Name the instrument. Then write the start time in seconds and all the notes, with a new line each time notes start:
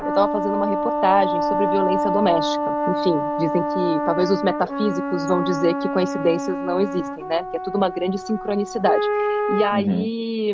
trombone
0.00 D4
4.65 C#4
7.19 F#4
8.85 G#4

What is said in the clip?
eu estava fazendo uma reportagem sobre violência doméstica. Enfim, dizem que talvez os metafísicos vão dizer que coincidências não existem, né? Que é tudo uma grande sincronicidade cidade. E aí,